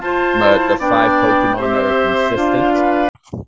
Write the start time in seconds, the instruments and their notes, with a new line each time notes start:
0.00 bassoon F4, clarinet F4, oboe C5, flute A5
0.42 clarinet E4
0.78 bassoon B3, clarinet D4, oboe D5, flute G5
1.56 bassoon C4, clarinet G4, oboe C5, flute E5
2.32 bassoon D4, clarinet F4, flute F5
2.73 oboe B4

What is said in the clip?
but the five Pokemon that are consistent,